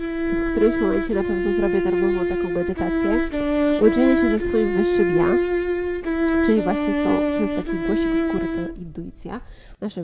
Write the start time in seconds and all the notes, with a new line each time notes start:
0.00 E4
1.11 F4
2.76 E4
3.31 D4
3.82 E4
4.39 F4
6.04 E4
6.56 D4
7.66 E4